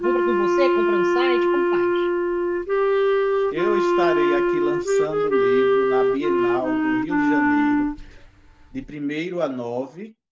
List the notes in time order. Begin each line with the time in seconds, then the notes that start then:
0.00 F4
2.66 G4
3.55 F4
4.84 G4
5.09 G#4
5.29 G4
6.19 F4
6.60 D#4
7.07 D4